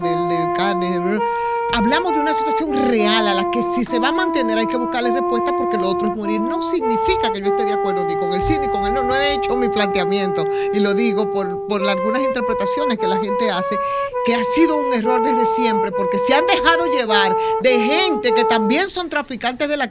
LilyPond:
\new Staff \with { instrumentName = "saxophone" } { \time 4/4 \tempo 4 = 102 f'2 ais'4. a'8~ | a'8 g'8 f'4. e'4.~ | e'8 f'2 e'4 a'8~ | a'8 g'2.~ g'8~ |
g'1 | c''4 b'4 a'8 b'8 cis''4 | b'4. a'4. b'4~ | b'4 a'4 gis'4 a'4 | }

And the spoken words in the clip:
de, de carne, de- hablamos de una situación real a la que si se va a mantener hay que buscarle respuesta porque lo otro es morir. No significa que yo esté de acuerdo ni con el sí ni con el no. No he hecho mi planteamiento y lo digo por, por algunas interpretaciones que la gente hace, que ha sido un error desde siempre porque se han dejado llevar de gente que también son traficantes de la